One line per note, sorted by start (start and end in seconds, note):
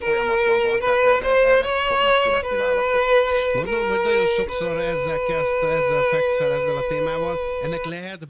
0.00 0.80 A#4
0.80 1.21 B4
1.22 1.63 C5
1.63 2.42 C#5
2.42 3.64 B4
3.65 4.46 A#4
4.48 7.90 B4